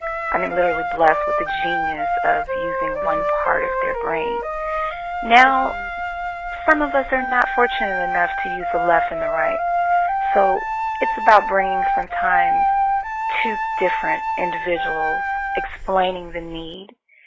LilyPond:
\new Staff \with { instrumentName = "flute" } { \time 4/4 \tempo 4 = 122 e''4 f''4 d''4 g''4 | f''4 c''4 d''4 c''4 | ais'4 dis''4 f''2~ | f''2~ f''8 g''4.~ |
g''4. f''4 e''4 f''8~ | f''8 g''4 a''2 g''8~ | g''8 f''8 g''4. a''4.~ | a''2 g''2 | }